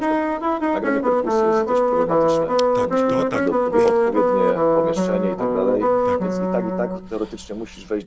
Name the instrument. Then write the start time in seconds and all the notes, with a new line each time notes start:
bassoon
0.00 D#4
0.40 E4
0.60 D#4
0.83 C#4
1.02 B3
1.25 A3
1.65 B3
2.07 E3
2.46 B3
2.89 C4
3.33 C#4
3.50 B3
3.71 A#3
4.13 B3
4.54 E3
4.95 F#3
5.37 B2
5.80 B3
6.19 F#3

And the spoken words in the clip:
przykład nagranie perkusji jest dość problematyczne. Tak, musi być tak. odpowie- odpowiednie pomieszczenie i tak dalej. Tak. Więc i tak, i tak teoretycznie musisz wejść